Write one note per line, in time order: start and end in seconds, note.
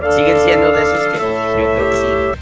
0.00 1.19 D3
0.00 1.76 A4
0.00 1.18 D5
0.00 1.18 F5
1.18 2.34 A2
1.18 2.34 C#5
1.18 2.34 E5
1.76 2.34 G4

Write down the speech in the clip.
siguen siendo de esos que pues, yo creo que sí